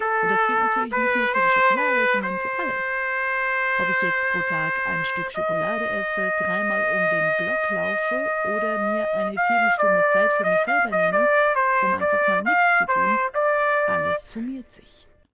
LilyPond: \new Staff \with { instrumentName = "trumpet" } { \time 4/4 \tempo 4 = 135 a'2 b'4 c''4 | b'4 c''2.~ | c''1 | dis''1~ |
dis''1~ | dis''4 f''4 d''4. dis''8 | f''8 dis''8 d''4 c''4 d''4 | f''4 c''4 d''2 | }